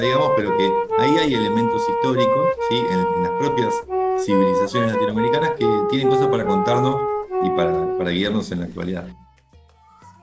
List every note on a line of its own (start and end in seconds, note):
0.00 0.43 C5
0.44 0.86 A#4
0.86 1.29 A4
1.31 2.13 A#4
2.13 2.56 C5
2.56 3.84 A#4
3.85 4.26 F#4
4.26 4.69 B4
4.71 4.90 C#5
4.90 5.12 B4
5.14 5.56 A#4
5.56 5.98 G#4
5.98 6.40 G4
6.40 7.26 G#4
7.27 8.12 F#4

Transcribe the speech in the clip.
digamos, pero que ahí hay elementos históricos ¿sí? en, las propias civilizaciones latinoamericanas que tienen cosas para contarnos y para, para guiarnos en la actualidad.